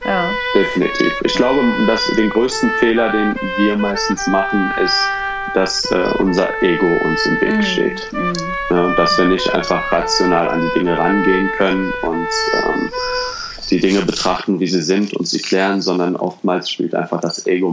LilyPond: \new Staff \with { instrumentName = "oboe" } { \time 4/4 \tempo 4 = 144 b'2 cis''4 b'4~ | b'2 a'4 g'4 | c''4 b'8 a'8 g'2~ | g'2 b'4 a'4~ |
a'2.~ a'8 d''8 | cis''4 d''4. b'8 cis''4 | a'4 b'4 a'2 | b'4 a'2 b'4 | }